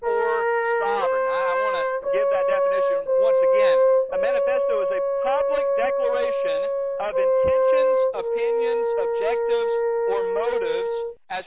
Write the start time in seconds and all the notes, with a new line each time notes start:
0.02 A#4
1.00 C5
2.02 C#5
3.06 C5
4.09 C#5
7.11 C5
8.14 A#4